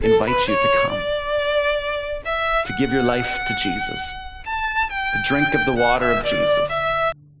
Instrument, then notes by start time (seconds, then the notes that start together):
violin
0.01 A4
0.25 B4
0.47 C#5
0.88 D5
2.25 E5
2.65 F#5
4.45 A5
4.89 G5
5.76 F#5
6.01 E5
6.23 D5
6.69 E5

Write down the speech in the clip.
invite you to come, to give your life to Jesus, to drink of the water of Jesus,